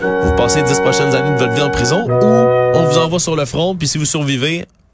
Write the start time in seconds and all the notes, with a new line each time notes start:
0.00 F#3 C#4 A#4 F#5
2.05 B2 B3 F#4 D#5